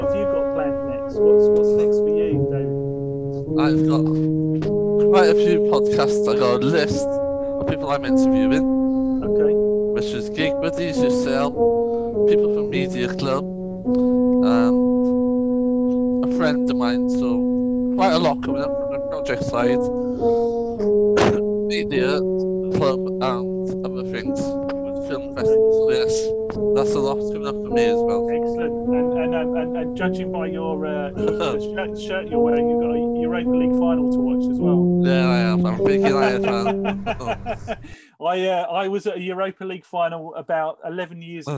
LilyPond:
\new Staff \with { instrumentName = "tuba" } { \time 4/4 \tempo 4 = 52 cis'4 gis4 cis4 dis4 | gis2 cis'4 c'4 | gis4 cis'8 b8 ais8 gis8 fis4 | b1 |
cis'4 b8 ais8 gis4 fis4~ | fis4 cis'4 a4 gis4 | ais4 b4 fis4 gis4 | ais4 b4 f4 g4 | }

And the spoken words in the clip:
have you got planned next? What's what's next for you, David? I've got quite a few podcasts. I got a list of people I'm interviewing, Okay. which is Gig Buddies, Yourself, people from Media Club, and a friend of mine. So quite a lot coming up from the project side, Media Club, and other things with the film Okay. festival. So yes, that's a lot coming up for me as well. Excellent. And and um, and, and judging by your uh, your shirt, shirt you're wearing, you've got a Europa League final to watch as well. Yeah, I have. I'm a big United fan. I uh, I was at a Europa League final about eleven years Oh.